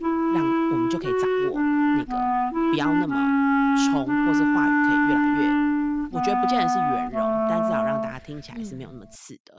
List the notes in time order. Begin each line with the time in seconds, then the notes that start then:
0.00 E4
1.01 F#4
1.52 D4
2.06 B3
2.51 E4
2.79 D4
3.06 C#4
4.04 D4
6.11 B3
7.10 A3